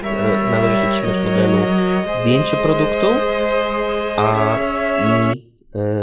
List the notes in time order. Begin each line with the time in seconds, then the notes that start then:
0.00 G3 A#4 C#5 E5
1.02 F#3 D#5
2.03 G#3 G#4 C5
4.34 C#4 C#5 E5